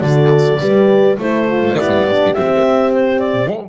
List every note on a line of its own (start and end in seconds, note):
0.00 0.59 D3
0.00 0.59 F#4
0.00 0.60 A4
0.00 1.17 D5
0.60 1.18 G3
0.60 1.18 G4
0.60 1.18 B4
1.18 1.77 A3
1.18 1.48 E4
1.18 1.76 A4
1.18 1.77 C5
1.48 1.77 F4
1.76 2.36 B3
1.76 2.06 E4
1.76 3.49 G4
1.76 2.33 D5
2.06 2.35 D4
2.33 3.49 C4
2.33 2.92 E5
2.92 3.19 C5
3.19 3.48 D5